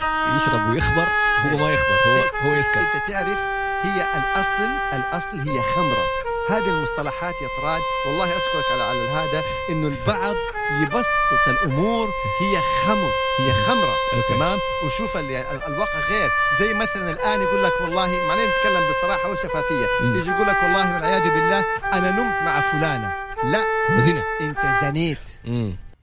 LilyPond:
\new Staff \with { instrumentName = "oboe" } { \time 4/4 \tempo 4 = 77 dis'4 gis'4 c''4 gis'4 | g'2. c''4 | ais'4 c''2.~ | c''4 ais'8 gis'8 d''4 c''4~ |
c''1 | d''2 b'4 c''4~ | c''4 b'4 g'4 a'4 | g'2 a'4. g'8 | }